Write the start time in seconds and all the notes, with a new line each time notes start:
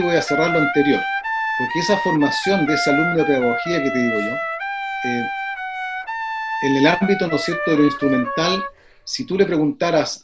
0.00 G5
0.26 F5
0.73 G5
1.23 A5
1.69 A#5
2.20 A5
2.43 G5
2.67 F5
3.18 G5
3.41 F5
3.64 E5
4.59 G5
5.56 F#5
6.06 A5
7.01 F#5
7.28 E5
7.50 D5
7.74 C#5
8.00 D5
8.24 C#5